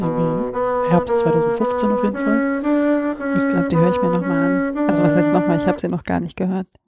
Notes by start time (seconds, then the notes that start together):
0.00 B2
0.52 B3
1.07 A#3
1.59 B3
2.12 C#4
2.62 D4
3.18 C#4
3.72 B3
4.20 C#4
4.74 D4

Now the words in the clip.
Irgendwie Herbst 2015 auf jeden Fall. Ich glaube, die höre ich mir nochmal an. Also was Äh, heißt nochmal? Ich habe sie noch gar nicht gehört.